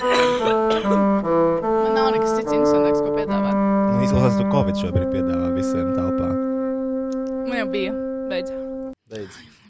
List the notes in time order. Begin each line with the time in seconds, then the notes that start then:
0.00 B3
0.39 A3
0.82 G3
1.22 E3
1.61 A3
2.45 D3
3.26 G3
4.88 C4